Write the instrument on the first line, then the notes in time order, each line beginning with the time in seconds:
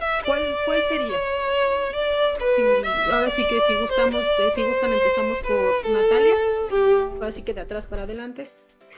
violin
0.00 E5
0.24 D5
1.09 C#5
1.93 D5
2.39 B4
2.83 E5
3.26 D5
3.89 C5
4.12 D5
4.55 C5
5.43 B4
5.83 A4
6.69 G4